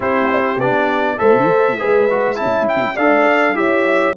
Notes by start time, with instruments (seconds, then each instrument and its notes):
0.00 tuba C4, trombone E4, horn G4, trumpet C5
0.58 tuba B3, trombone D4, trumpet D5
1.17 tuba A3, trombone A4, horn C5, trumpet E5
1.78 tuba G#3, trombone G#4, horn B4
2.10 trombone F#4
2.35 tuba C#4, trombone E4, horn E5, trumpet A5
2.68 trumpet G5
2.95 tuba D4, trombone A4, horn D5, trumpet F5
3.54 tuba E4, trombone G4, horn C#5, trumpet E5